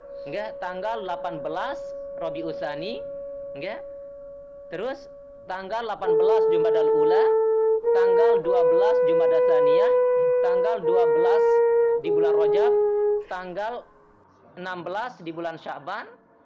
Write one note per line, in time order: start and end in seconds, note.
0.00 6.00 C#5
6.03 7.83 A4
7.83 8.43 A#4
8.43 10.82 B4
10.82 12.02 A#4
12.04 13.24 G#4